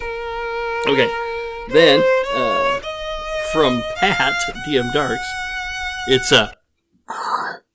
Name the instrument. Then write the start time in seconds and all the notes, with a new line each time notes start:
violin
0.00 A#4
1.70 C5
2.24 C#5
2.83 D#5
3.95 F5
4.54 F#5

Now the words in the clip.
Okay, then uh, from Pat DM Darks, it's a